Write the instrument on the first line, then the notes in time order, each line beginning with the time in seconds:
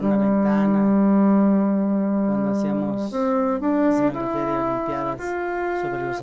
bassoon
0.00 G3
3.10 C4
3.60 D4
4.13 E4
5.18 F4